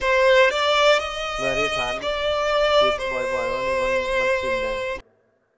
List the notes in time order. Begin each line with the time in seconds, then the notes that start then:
0.00 C5
0.50 D5
0.99 D#5
2.01 D5
2.98 C5